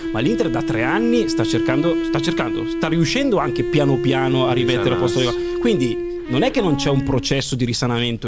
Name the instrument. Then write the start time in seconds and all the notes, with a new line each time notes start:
viola
0.00 E4
3.39 F4
6.25 D#4
6.55 C#4